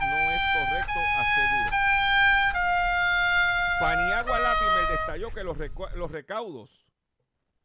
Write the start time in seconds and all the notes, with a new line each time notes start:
0.00 G5
0.88 G#5
1.71 G5
2.54 F5
4.26 D#5